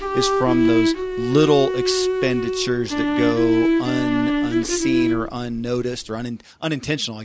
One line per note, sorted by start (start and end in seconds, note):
0.00 0.46 G4
0.46 0.94 E4
0.94 2.86 F#4
2.90 3.35 D4
3.35 3.83 E4
3.84 4.51 D4
4.51 4.63 E4
4.68 4.79 F4
4.79 5.27 E4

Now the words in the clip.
Is from those little expenditures that go un, unseen or unnoticed or un, unintentional, I